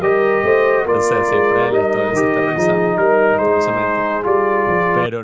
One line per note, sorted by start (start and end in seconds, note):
0.00 0.42 G3
0.00 0.86 G4
0.00 0.44 A#4
0.00 0.86 D#5
0.43 0.85 A3
0.43 0.84 C5
0.84 1.27 A#3
0.84 1.70 F4
0.84 2.53 A#4
0.84 1.72 D5
1.28 1.69 G#3
1.69 2.11 G3
1.69 2.13 D#4
1.69 2.97 D#5
2.12 2.54 D#3
2.12 2.56 G4
2.55 2.97 F3
2.55 4.23 D#4
2.55 2.96 G#4
2.96 3.38 G3
2.96 3.38 A#4
3.38 4.23 G#3
3.38 5.06 G#4
3.38 4.23 C5
4.23 4.67 G3
4.23 5.06 F4
4.23 5.06 D5
4.67 5.06 F3